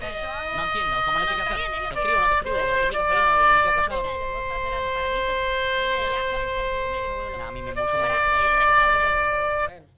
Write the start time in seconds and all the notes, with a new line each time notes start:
0.00 D#5
1.94 D5
2.44 C5
2.93 D5
3.90 C5
7.75 D5